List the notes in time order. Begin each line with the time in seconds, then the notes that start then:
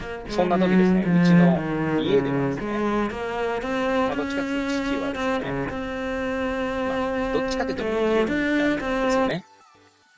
0.00 A#3
0.28 G#3
0.50 F#3
1.04 F3
1.55 D#3
2.05 C#3
2.60 G#3
3.10 A#3
3.62 C4
4.12 C#4
5.15 C4
5.43 C#3
5.69 C4
7.78 A3
8.27 D4
8.80 C4